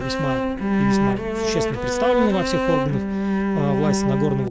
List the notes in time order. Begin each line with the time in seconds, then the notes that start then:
0.00 C4
0.60 G3
1.17 A3
1.74 B3
2.30 C4
2.90 G3